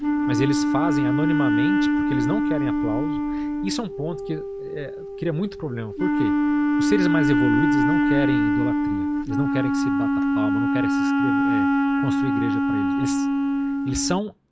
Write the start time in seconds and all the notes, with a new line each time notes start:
0.00 D4
3.81 G4
5.97 D4
9.26 C#4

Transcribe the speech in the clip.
Mas eles fazem anonimamente porque eles não querem aplauso. Isso é um ponto que é, cria muito problema. Por quê? Os seres mais evoluídos, eles não querem idolatria. Eles não querem que se bata palma, não querem que se escreva, é, construir igreja para eles. eles. Eles são